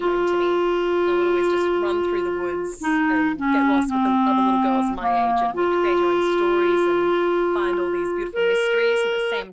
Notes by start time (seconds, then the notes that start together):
0.00 F4
2.80 D#4
3.36 C#4
3.87 C4
4.98 A#3
5.54 F4
8.32 A#4